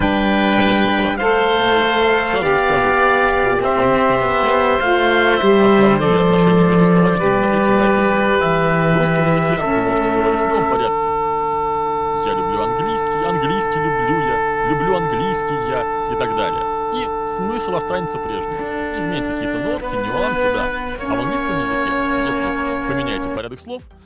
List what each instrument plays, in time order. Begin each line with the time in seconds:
0.00 cello G3, saxophone D4, oboe B4, trumpet G5
1.17 cello A3, saxophone A4, oboe C5, trumpet F5
2.39 cello B3, saxophone G4, oboe D5
3.60 cello C4, oboe C5, trumpet E5
4.20 cello B3
4.80 cello A3, saxophone F4, trumpet F5
5.36 cello G3, saxophone G4, trumpet E5
5.98 cello F3, saxophone A4, trumpet D5
7.17 cello G3, saxophone G4, oboe B4
8.39 cello E3, trumpet E5
9.60 cello A3, saxophone C#4, oboe A4
10.79 cello D3, saxophone D4, trumpet F#5
18.59 cello D4
19.80 cello B3, oboe B4
20.96 cello A#3, saxophone C#4, oboe C#5